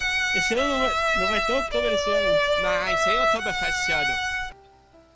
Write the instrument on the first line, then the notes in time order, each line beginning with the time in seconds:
violin
0.00 F#5
0.57 E5
1.71 D5
2.86 E5
3.38 F#5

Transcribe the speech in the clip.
esse, ano não vai, não vai ter Oktober esse ano? Não, sem Oktoberfest esse ano.